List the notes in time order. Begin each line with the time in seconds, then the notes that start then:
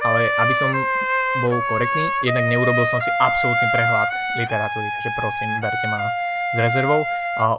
0.00 D5
0.73 C5
1.50 C#5
2.26 D#5
3.00 F5
4.10 F#5
4.48 G#5
5.61 F#5
5.98 F5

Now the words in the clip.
ale aby som bol korektný, jednak neurobil som si absolútny prehľad literatúry, takže prosím, berte ma s rezervou. Uh,